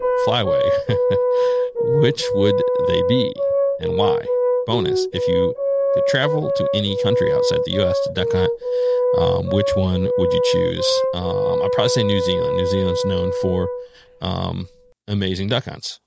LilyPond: \new Staff \with { instrumentName = "horn" } { \time 4/4 \tempo 4 = 138 b'4 cis''4 b'2 | ais'4 b'2~ b'8. cis''16~ | cis''8. ais'4 b'4 fis'4 b'16~ | b'8. cis''4. b'8 cis''4 b'16~ |
b'4.~ b'16 cis''4 ais'4 b'16~ | b'4.~ b'16 cis''4 b'4~ b'16~ | b'8. c''4 b'2~ b'16~ | b'1 | }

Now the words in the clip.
flyway, which would they be and why? Bonus, if you could travel to any country outside the U.S. to duck hunt, um, which one would you choose? Um, I'd probably say New Zealand. New Zealand's known for um, amazing duck hunts.